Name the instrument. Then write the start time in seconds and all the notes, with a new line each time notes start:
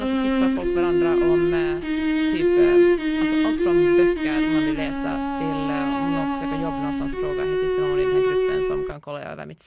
viola
0.00 C4
0.62 F4
1.82 D#4
2.39 F4
2.98 D#4
3.58 F4
4.16 D#4
4.75 C#4
7.12 F#4